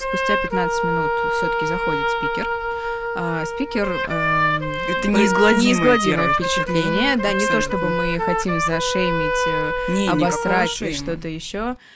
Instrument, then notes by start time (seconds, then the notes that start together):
oboe
0.00 C5
0.51 A#4
3.82 C5
4.09 D5
4.60 C5
5.12 A#4
5.64 D#5
6.15 D5
6.40 C5
6.66 B4
7.18 C5
7.69 B4
8.18 A4
8.47 D5
8.71 B4
10.24 A#4